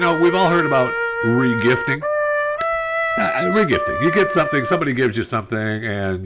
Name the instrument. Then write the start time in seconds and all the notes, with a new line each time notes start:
trumpet
0.00 A#4
2.01 D5
2.57 E5
3.71 D5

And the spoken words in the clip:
know, we've all heard about regifting. Uh, regifting. You get something, somebody gives you something, and